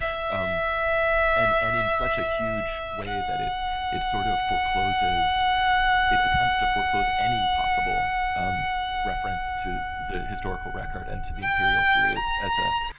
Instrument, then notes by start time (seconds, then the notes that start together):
violin
0.00 E5
3.06 F#5
11.41 G5
12.15 A#5